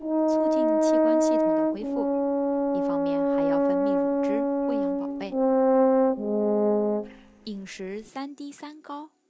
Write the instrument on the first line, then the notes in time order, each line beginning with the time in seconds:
horn
0.00 D#4
1.80 C#4
5.30 C4
6.17 G#3